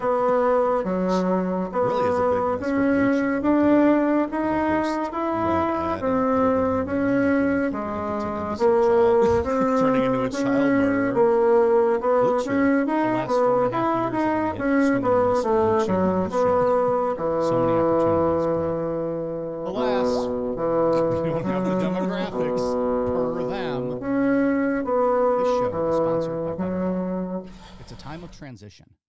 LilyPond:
\new Staff \with { instrumentName = "bassoon" } { \time 4/4 \tempo 4 = 70 b4 fis4 b4 cis'4 | d'4 dis'4 e'4 c'4 | cis'4 gis4 ais4 c'4 | cis'4 ais4 b8 cis'8 dis'8 b8 |
e'8 dis'8 cis'8 b8 a8 fis8 b4 | e2. b,4 | e4 fis4 b,2 | cis'4 b4 e4 fis4 | }